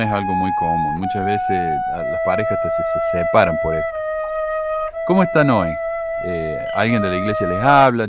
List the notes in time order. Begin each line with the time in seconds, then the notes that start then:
0.00 G#5
0.99 F#5
1.97 E5
3.91 D#5
4.92 E5
6.87 D#5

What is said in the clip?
es algo muy común. Muchas veces las parejas hasta se, se separan por esto. ¿Cómo están hoy? Eh, ¿Alguien de la iglesia les habla?